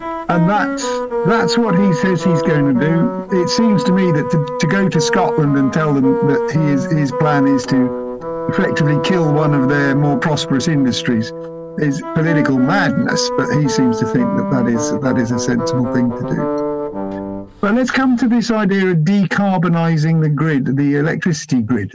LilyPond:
\new Staff \with { instrumentName = "bassoon" } { \time 4/4 \tempo 4 = 110 e'8 dis'8 cis'8 b8 ais4 b4 | e4 fis4 b2~ | b4 ais4 gis4 ais4 | fis4 b4 b,4 e4~ |
e1~ | e2 e'8 d'8 cis'4 | b4 a4 g4 d8 c8 | b,8 e8 c8 b,16 c16 d4 g,4 | }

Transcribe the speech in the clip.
and that's that's what he says he's going to do. It seems to me that to, to go to Scotland and tell them that he is his plan is to effectively kill one of their more prosperous industries is political madness. But he seems to think that that is that is a sensible thing to do. But let's come to this idea of decarbonising the grid, the electricity grid.